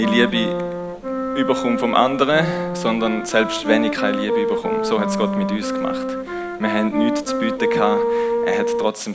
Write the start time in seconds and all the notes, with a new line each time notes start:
0.00 G3
0.31 F3
1.02 C4
2.32 F3
2.96 F4
3.30 E4
3.63 D4
3.95 C4
4.26 A#3
4.62 A3
4.95 G3
5.59 C4
6.26 F4
6.60 E4
6.90 D4
7.25 C4
7.57 A#3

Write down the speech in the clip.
ich Liebe überkomme vom anderen, sondern selbst wenn ich keine Liebe überkomme. So hat es Gott mit uns gemacht. Wir haben nichts zu bieten gehabt. Er hat trotzdem